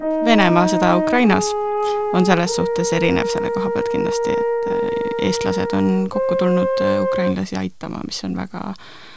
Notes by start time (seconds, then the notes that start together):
0.00 D#4
1.20 G#4
2.45 A#4
6.12 C5